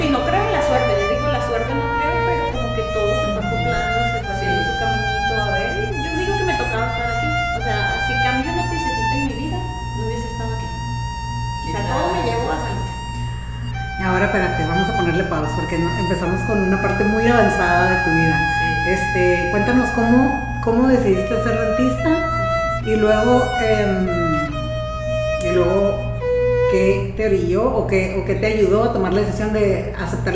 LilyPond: \new Staff \with { instrumentName = "violin" } { \time 4/4 \tempo 4 = 71 d''2 ais'4 dis''4 | f''4 g''2 gis''4 | f''4 g''4 a''4 ais''4~ | ais''1~ |
ais''16 g''2 ais''4 gis''8.~ | gis''1~ | gis''4 dis''4 e''4 fis''4~ | fis''8 e''8 dis''2 b'4 | }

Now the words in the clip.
Sí, no creo en la suerte, yo digo la suerte no creo, pero como que todo se fue acoplando, se fue haciendo Sí. su caminito a ver, y yo digo que me tocaba estar aquí. O sea, si cambio una piececita en mi vida, no hubiese estado aquí. O sea, todo me llevó a San Luis. Y Ahora espérate, vamos a ponerle pausa porque no- empezamos con una parte muy avanzada de tu vida. Sí. Este, cuéntanos cómo, cómo decidiste ser dentista y luego, em, y luego qué te orilló o qué, o qué te ayudó a tomar la decisión de aceptar